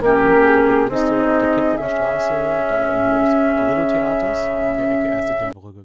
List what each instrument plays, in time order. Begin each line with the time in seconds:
0.00 bassoon A#3, clarinet C#4, oboe G4, flute A#4
0.43 flute G#4
0.88 bassoon C4, clarinet D#4, oboe G#4, flute D#5
1.76 bassoon C#4, flute E5
1.83 clarinet C#4
3.55 bassoon C#3